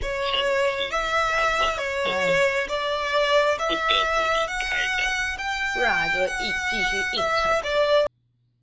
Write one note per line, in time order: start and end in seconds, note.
0.02 0.90 C#5
0.90 1.77 E5
1.77 2.67 C#5
2.68 3.58 D5
3.58 4.47 E5
4.47 5.37 F#5
5.37 6.26 G5
6.26 7.16 F#5
7.16 7.61 E5
7.63 8.07 D5